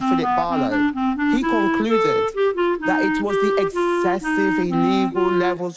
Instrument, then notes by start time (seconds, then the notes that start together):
clarinet
0.00 C4
0.21 B3
0.48 C4
0.69 D4
0.93 C4
1.15 D4
1.40 E4
1.86 A4
2.34 G4
2.54 F4
2.78 D#4
3.26 G4
3.72 F4
4.21 D#4
4.67 C4
5.12 F4